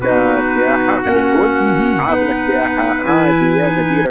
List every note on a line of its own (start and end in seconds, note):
0.00 1.03 B3
0.00 1.04 D#4
0.00 2.04 F#4
0.00 1.02 B4
1.03 2.06 A#3
1.03 2.06 C#4
1.03 3.06 F#5
2.06 3.05 B3
2.06 3.05 D#4
2.06 4.06 B4
3.05 4.06 E3
3.05 3.56 E4
3.05 4.06 G#5
3.58 4.06 D#4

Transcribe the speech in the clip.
السياحة خلينا نقول. مهم. عاصمة السياحة هذه يا غدير